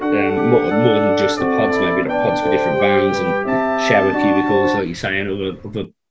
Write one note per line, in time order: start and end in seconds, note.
0.00 1.38 D4
0.00 0.34 F#4
0.00 0.70 A4
0.00 1.36 F#5
0.36 0.70 G4
0.70 1.39 A4
0.70 1.36 D5
1.36 2.07 C4
1.36 1.72 F#4
1.36 2.05 A4
1.36 2.05 D5
1.72 2.06 E4
2.06 2.41 B3
2.06 2.76 D4
2.06 2.41 D5
2.06 3.46 G5
2.41 2.72 A3
2.41 3.11 C5
2.72 3.41 G3
2.79 4.13 G4
3.11 3.44 B4
3.44 4.12 C4
3.44 4.12 E5
3.44 4.85 A5
4.12 4.81 D4
4.12 4.82 F#4
4.12 4.46 D5
4.48 4.82 C5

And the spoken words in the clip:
Um, more, more than just the pods maybe not pods for different bands and shower cubicles like you're saying other other